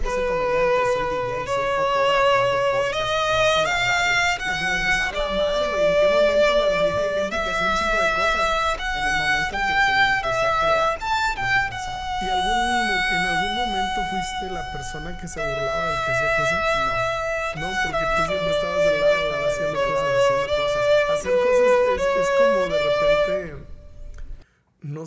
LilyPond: \new Staff \with { instrumentName = "violin" } { \time 4/4 \tempo 4 = 82 b'2 cis''2 | dis''4 f''4 fis''4 d''4~ | d''2 e''2 | fis''4 g''4 e''4 a''8 g''8 |
fis''1~ | fis''4 e''2. | fis''8 e''8 d''2 cis''4 | d''4 b'4 cis''4 d''4 | }